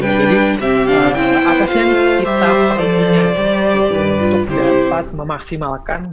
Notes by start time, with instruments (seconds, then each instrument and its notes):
0.00 cello G3, viola D4, violin B4 G5
0.59 cello C3, viola C4, violin G4 E5
0.86 viola D4, violin F5
1.13 cello C4, viola E4, violin C5 G5
1.42 cello B3
1.66 cello A3, viola F4, violin F5
2.24 cello G3, viola G4, violin E5
2.78 cello F3, viola A4, violin D5
3.34 cello G3, viola G4
3.89 cello G2, violin B4
4.19 viola F4
4.47 cello C3, viola E4, violin G4 C5